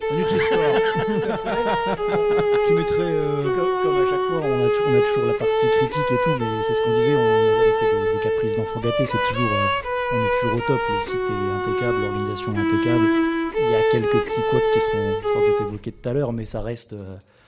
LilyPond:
\new Staff \with { instrumentName = "violin" } { \time 4/4 \tempo 4 = 122 a'2. ais'4 | gis'2. fis'4~ | fis'4 gis'2 a'4 | b'4 a'2.~ |
a'2 d''8 b'8 cis''4 | b'4. ais'4 fis'4.~ | fis'4. e'2 a'8~ | a'8 gis'8 a'2 gis'4 | }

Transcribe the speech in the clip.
un Nutri-Score. Tout à fait. Tu mettrais... euh, Co- Comme à chaque fois, on a, on a toujours la partie critique et tout, mais c'est ce qu'on disait, on, a- on fait des, des caprices d'enfants gâtés, c'est toujours, euh, on est toujours au top, le site est impeccable, l'organisation est impeccable. Il y a quelques petits couacs qui seront sans doute évoqués tout à l'heure, mais ça reste, euh,